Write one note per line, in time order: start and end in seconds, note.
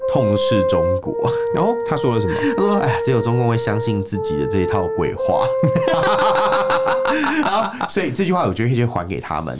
0.00 1.03 C5
1.04 4.13 A#4
4.13 5.16 A4
5.16 7.23 C5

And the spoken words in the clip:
痛斥中国。然后他说了什么？他说：“哎呀，只有中共会相信自己的这一套鬼话。”然后所以这句话我觉得可以还给他们。